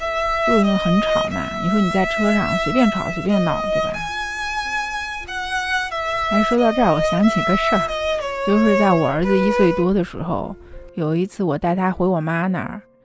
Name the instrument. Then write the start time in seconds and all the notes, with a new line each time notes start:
violin
0.00 E5
0.64 D#5
1.31 E5
3.28 D#5
3.94 G#5
5.27 F#5
5.91 E5
6.58 D#5
7.22 E5
7.87 D#5
8.20 C#5
9.23 B4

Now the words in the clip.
就是因为很吵嘛。你说你在车上随便吵随便闹，对吧？哎，说到这儿，我想起个事儿，就是在我儿子一岁多的时候，有一次我带他回我妈那儿，